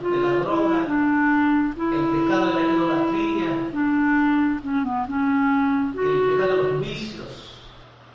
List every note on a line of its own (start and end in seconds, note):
0.00 0.44 F4
0.47 0.85 E4
0.85 1.74 D4
1.76 3.71 E4
3.71 4.60 D4
4.62 4.84 C#4
4.84 5.06 B3
5.07 5.94 C#4
5.94 6.82 F#4